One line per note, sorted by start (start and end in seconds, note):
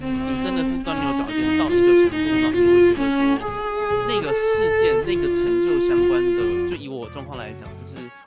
0.00 0.85 C4
0.85 1.27 C#4
1.28 1.68 D#4
1.68 2.10 F4
2.12 2.53 D#4
2.53 2.95 F4
2.95 3.38 C#4
3.40 4.24 G#4
4.26 5.04 A4
5.04 6.73 F4